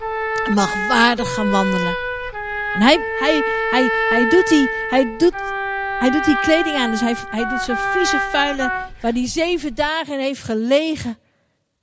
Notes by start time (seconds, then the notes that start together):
0.00 A4
0.56 G#4
1.17 B4
2.32 G#4
2.92 A4
5.32 G4
7.37 F#4
7.68 G4
8.58 F#4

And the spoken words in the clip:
Mag waardig gaan wandelen. En hij, hij, hij, hij, doet die, hij, doet, hij doet die kleding aan. Dus hij, hij doet zijn vieze vuile, waar hij zeven dagen heeft gelegen.